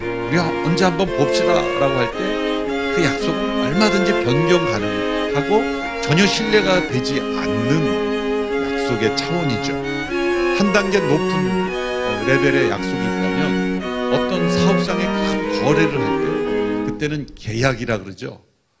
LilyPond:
<<
  \new Staff \with { instrumentName = "violin" } { \time 4/4 \tempo 4 = 113 ais'2 c''4 cis''4 | dis''4 f''4 dis''4 f''4 | cis''4 dis''4 f''2 | fis''4 dis''2. |
f''2~ f''8 fis''8 gis''4 | ais''2 gis''2 | fis''2 dis''4 cis''4 | dis''4 b'4 ais'8 gis'4. | }
  \new Staff \with { instrumentName = "violin" } { \time 4/4 f'2 c''4. ais'8 | gis'2. c''4 | ais'4 gis'2 ais'4~ | ais'4 gis'2.~ |
gis'2. cis''4~ | cis''8 b'8 cis''8 ais'8 dis''4 cis''8 gis'8 | ais'2 fis'4 gis'4 | ais'4. gis'8 g'4 dis'4 | }
  \new Staff \with { instrumentName = "viola" } { \time 4/4 cis'2 f'2 | dis'4 cis'4 c'4 f'4~ | f'4 dis'4 cis'2~ | cis'4 c'2. |
cis'2~ cis'8 dis'8 f'4 | fis'2. f'4 | cis'2 b2 | ais8 dis'4. cis'8 b4. | }
  \new Staff \with { instrumentName = "cello" } { \time 4/4 ais,4 ais4 a4 ais4 | c'4 cis'4 gis4 a4 | ais4 c'4 cis'4 ais4 | dis4 gis2. |
cis'4 cis2 cis'8 c'8 | ais8 gis8 fis4 b4 cis'4 | fis2 b4 f4 | g4 gis4 dis4 gis,4 | }
>>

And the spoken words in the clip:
우리 언제 한번 봅시다 라고 할 때 그 약속은 얼마든지 변경 가능하고 전혀 신뢰가 되지 않는 약속의 차원이죠. 한 단계 높은 레벨의 약속이 있다면 어떤 사업상의 큰 거래를 할 때 그때는 계약이라 그러죠.